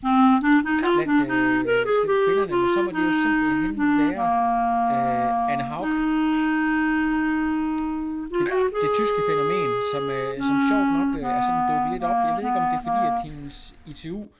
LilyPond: \new Staff \with { instrumentName = "clarinet" } { \time 4/4 \tempo 4 = 145 c'4 d'8 dis'8 f'8 d'8 dis'4 | ais'8 gis'8 g'4 f'4 dis'4~ | dis'4 d'4 ais2~ | ais2 dis'2~ |
dis'1 | f'8 fis'8 gis'2.~ | gis'4 cis'2 b4~ | b4 ais4 b4 ais4 | }